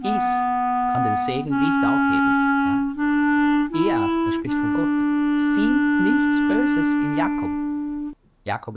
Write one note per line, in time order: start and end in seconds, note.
0.00 1.47 B3
1.47 2.95 C#4
2.95 3.69 D4
3.69 4.43 E4
4.44 8.13 D4